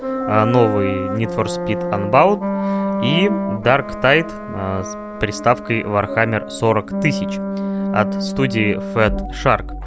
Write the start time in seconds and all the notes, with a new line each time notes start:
0.00 C4
1.21 F3
2.38 G3
3.61 G#3
6.88 G3